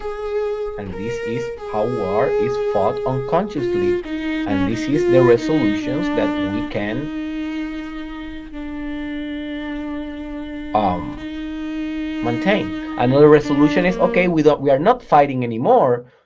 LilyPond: \new Staff \with { instrumentName = "viola" } { \time 4/4 \tempo 4 = 134 gis'2 ais'4. gis'8~ | gis'1 | f'4 dis'4 cis'8 dis'8 f'4 | dis'4 d'2 dis'4~ |
dis'2. d'4~ | d'1~ | d'4 dis'2.~ | dis'2 d'4 ais4 | }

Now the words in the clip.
And this is how war is fought unconsciously. And this is the resolutions that we can um, maintain. Another resolution is okay, we don't we are not fighting anymore,